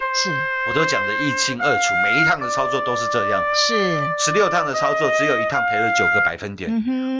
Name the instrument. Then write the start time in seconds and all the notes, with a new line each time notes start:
trumpet
0.00 C5
1.58 F5
2.39 D5
4.72 D#5
5.53 F5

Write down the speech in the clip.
是我都讲得一清二楚，每一趟的操作都是这样。是，十六趟的操作，只有一趟赔了九个百分点。